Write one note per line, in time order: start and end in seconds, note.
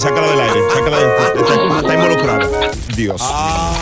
0.00 0.43 C#4
0.00 0.91 F4
0.00 0.46 G#4
0.00 0.93 C#5
0.46 0.92 A#3
0.46 0.92 A#4
0.92 1.37 A3
0.92 1.36 F#4
0.92 1.36 C5
0.92 1.35 D#5
1.35 1.82 A#3
1.35 1.82 F4
1.35 1.81 A#4
1.35 1.81 C#5
1.82 2.28 C4
1.82 2.28 D#4
1.82 2.74 G#4
1.82 2.26 D#5
2.26 2.51 C#4
2.26 2.74 C#4
2.26 2.49 F5
2.51 2.74 D#4
2.51 2.74 F#5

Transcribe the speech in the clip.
sácala del aire. Sácala de- está, está involucrada. Dios.